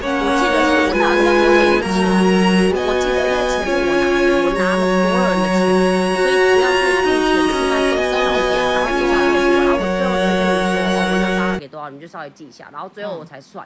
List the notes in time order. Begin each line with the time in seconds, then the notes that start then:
0.00 A#3 C#4 C#5 F#5
0.47 D#4
0.91 G#3 F4 B4 G#5
1.81 F#3 F#4 A#4 A#5
2.71 B3 D#5 G#5
3.65 C#4 F4 C#5
4.54 F#3 F#4 A#5
6.14 F#4
6.61 F4
7.03 D#4 D#5
7.52 C#4
7.96 B3 G#5
8.84 C#4 F4 C#5
9.78 F#3 A#4 F#5